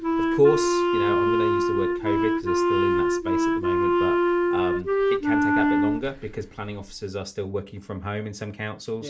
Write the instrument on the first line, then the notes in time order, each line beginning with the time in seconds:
clarinet
0.00 E4
0.41 F4
2.00 E4
2.43 F4
3.21 E4
3.60 F4
4.84 G4
5.20 D4